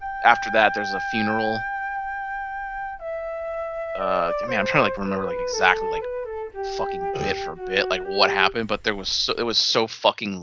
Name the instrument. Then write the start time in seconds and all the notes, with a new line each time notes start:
flute
0.00 G5
2.99 E5
4.00 D5
4.47 C5
5.04 B4
5.53 A4
6.01 B4
6.25 A4
6.53 G4
7.54 F#4
8.04 G4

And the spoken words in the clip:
after that, there's a funeral. Uh, I mean, I'm trying to like remember like exactly like fucking bit for bit like what happened, but there was so it was so fucking